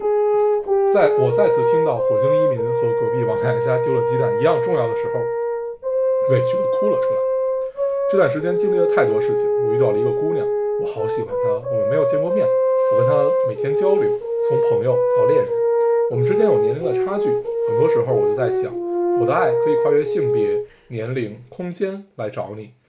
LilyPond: \new Staff \with { instrumentName = "horn" } { \time 4/4 \tempo 4 = 93 gis'4 g'8 gis'8 ais'4 c''4 | ais'1~ | ais'4 c''2. | cis''4 gis'2.~ |
gis'4 a'8 b'8 cis''4 c''4~ | c''4 gis'4 ais'4 b'4 | ais'4 gis'4 fis'8 gis'8 ais'4 | gis'8 fis'8 f'4 ais'4 gis'4 | }